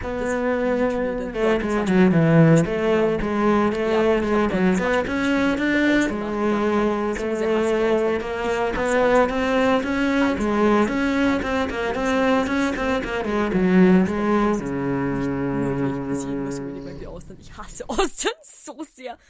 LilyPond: \new Staff \with { instrumentName = "cello" } { \time 4/4 \tempo 4 = 113 b2~ b8 a8 gis8 fis8 | e4 a4 gis4 a4 | gis8 fis8 b8 cis'4 d'4 gis8~ | gis4. a2 ais8~ |
ais8 b4 c'4 cis'4 gis8~ | gis8 cis'4 c'8 ais8 c'4 cis'8 | c'8 ais8 gis8 fis4 gis4 cis8~ | cis1 | }